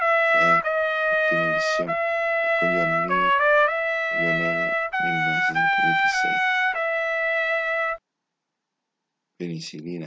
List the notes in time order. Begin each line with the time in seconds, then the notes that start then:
0.00 E5
0.63 D#5
1.87 E5
3.08 C#5
3.39 D5
3.67 E5
4.92 F#5
5.54 G5
6.12 F#5
6.74 E5